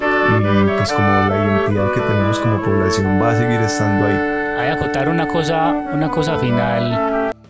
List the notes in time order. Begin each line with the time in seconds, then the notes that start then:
0.00 D4 F#4 A4 D5
0.43 G3 G4 B4
0.66 C#5 E5
0.86 D3 A4 D5 F#5
1.27 A3 C#5 E5
1.50 G4
1.69 B3 F#4 B4 D5
1.97 A3
2.15 G#3 E4
2.57 A3 A4 C#5
3.01 D3 D4 F#5
5.60 D4
5.84 C#4
6.05 B3 B4
6.25 A3
6.46 G3 E5
6.89 A3 C#4 A4
7.12 G4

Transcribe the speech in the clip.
y pues como la identidad que tenemos como población va a seguir estando ahí. Hay acotar una cosa, una cosa final